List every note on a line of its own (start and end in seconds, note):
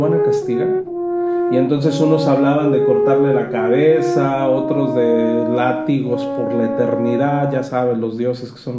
0.00 0.41 G#4
0.41 0.84 F#4
0.85 1.71 F4
1.73 2.59 C#4
2.59 3.44 G#4
3.46 3.87 F#4
3.87 4.30 F4
4.30 6.01 D#4
6.01 7.73 C#4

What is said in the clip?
van a castigar? Y entonces unos hablaban de cortarle la cabeza, otros de látigos por la eternidad, ya saben, los dioses que son